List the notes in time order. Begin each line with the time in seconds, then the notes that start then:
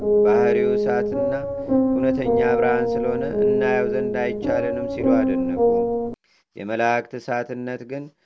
0.00 G#3
1.12 C#4
1.68 C4
2.25 A#3
3.31 G#3
4.43 C#4
5.02 C4
5.56 A#3